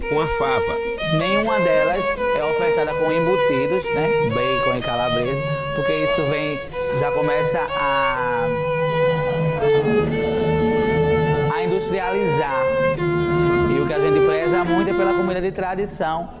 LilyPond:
\new Staff \with { instrumentName = "violin" } { \time 4/4 \tempo 4 = 125 ais'2 dis''8 cis''8 c''4 | cis''8 b'8 ais'4 b'2 | ais'4 cis''4 dis''4 cis''4~ | cis''2 b'2 |
cis''4 b'2. | a'8 gis'8 a'2.~ | a'4 ais'4 c''4 f'4~ | f'4 g'4 f'8 e'8 f'4 | }